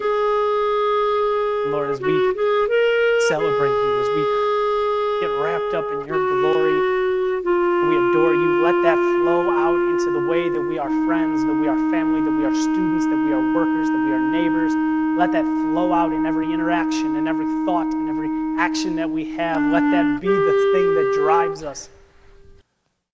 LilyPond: \new Staff \with { instrumentName = "clarinet" } { \time 4/4 \tempo 4 = 89 gis'2. fis'8 gis'8 | ais'4 gis'2.~ | gis'4 fis'2 f'4~ | f'1 |
dis'1~ | dis'1~ | dis'1~ | dis'4 d'4 g'2 | }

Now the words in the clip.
And Lord, as we celebrate you, as we get wrapped up in your glory and we adore you, let that flow out into the way that we are friends, that we are family, that we are students, that we are workers, that we are neighbors. Let that flow out in every interaction in every thought in every action that we have. Let that be the thing that drives us.